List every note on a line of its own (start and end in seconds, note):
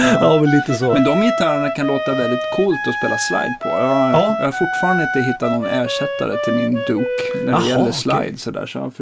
0.00 0.44 E5
0.44 0.66 F#5
0.67 0.79 E5
0.80 0.88 F#5
0.88 1.77 E5
1.79 2.69 D#5
2.69 3.59 G#5
3.59 4.49 E5
4.50 5.40 F#5
5.40 5.59 E5
5.59 5.82 D5
5.83 6.28 C#5
6.30 6.72 D5
6.72 6.94 C#5
6.94 7.62 B4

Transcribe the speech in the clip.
Ja, men lite så. Men de gitarrerna kan låta väldigt coolt att spela slide på. Jag har, Ja. jag har fortfarande inte hittat någon ersättare till min Duke när det Jaha, gäller slide. Sådär, så jag.